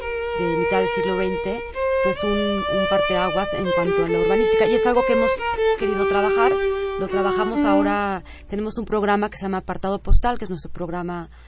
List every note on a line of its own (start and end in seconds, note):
0.00 1.71 A#4
1.73 2.16 C5
2.16 3.64 D5
3.64 3.85 C5
3.85 4.06 G4
4.08 4.93 A4
4.94 5.37 C5
5.37 5.57 A#4
5.57 5.78 A4
5.79 7.08 G4
7.10 7.53 F#4
7.53 7.95 D4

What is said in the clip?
de mitad del siglo XX, pues un, un parteaguas en cuanto a la urbanística. Y es algo que hemos querido trabajar. Lo trabajamos ahora, tenemos un programa que se llama Apartado Postal, que es nuestro programa